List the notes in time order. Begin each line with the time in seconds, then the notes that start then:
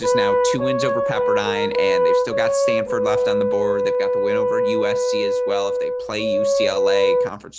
0.01 B4
0.57 C#5
1.14 B4
1.43 A#4
1.71 B4
2.28 C#5
2.86 B4
6.16 C#5
6.72 B4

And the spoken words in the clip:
just now two wins over Pepperdine, and they've still got Stanford left on the board. They've got the win over USC as well. If they play UCLA, conference